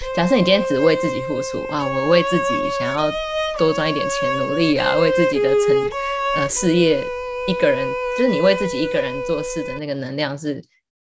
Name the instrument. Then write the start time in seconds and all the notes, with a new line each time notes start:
violin
0.01 C5
1.78 C#5
2.97 D#5
3.56 C#5
4.77 C5
5.34 G#4
5.91 C#5
6.55 B4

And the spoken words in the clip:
假设你今天只为自己付出啊，我为自己想要多赚一点钱努力啊，为自己的成呃事业一个人，就是你为自己一个人做事的那个能量是